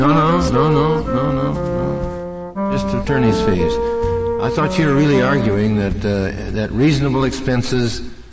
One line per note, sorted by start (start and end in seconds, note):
0.00 0.25 D4
0.26 0.51 C4
0.52 1.03 A#3
1.04 1.52 C4
1.52 2.53 F3
2.54 3.05 G3
3.06 3.56 A3
3.56 4.58 A#3
4.59 5.09 F#3
5.09 5.60 G3